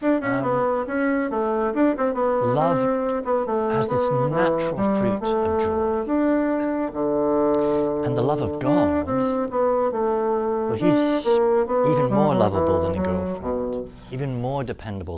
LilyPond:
\new Staff \with { instrumentName = "bassoon" } { \time 4/4 \tempo 4 = 139 d'8 cis'8 b4 cis'4 a4 | d'8 c'8 b4 c'4. b8 | a4 b4 e4 g4 | a2 d'2 |
d1 | d'4 c'4 b4 a4~ | a4 d'4 ais4 b4 | g8 fis8 e4 fis4 b,4 | }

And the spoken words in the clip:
Um, love has this natural fruit of joy. And the love of God, well, he's even more lovable than a girlfriend, even more dependable